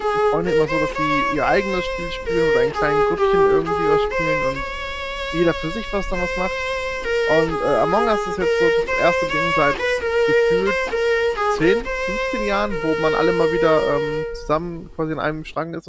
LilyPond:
\new Staff \with { instrumentName = "viola" } { \time 4/4 \tempo 4 = 132 gis'4 ais'8 c''8 cis''4 c''4~ | c''4 ais'4 gis'4 g'4 | gis'4 c''4 cis''2~ | cis''4. c''2 ais'8~ |
ais'8 gis'2 ais'4 c''8~ | c''8 cis''4 b'8 ais'4. c''8 | ais'4 gis'8 ais'8 c''2 | ais'1 | }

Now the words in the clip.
Freunde immer so, dass sie ihr eigenes Spiel spielen oder ein kleinen Grüppchen irgendwie was spielen und jeder für sich was dann was macht. Und äh, Among Us ist jetzt so das erste Ding seit gefühlt 10, 15 Jahren, wo man alle mal wieder ähm, zusammen quasi in einem Strang ist